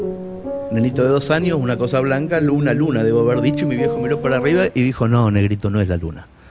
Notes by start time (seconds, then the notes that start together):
0.00 F#3
0.43 C#4
0.91 C#3
1.39 F#3
2.35 D3
3.30 D4
3.77 A#3
4.22 B3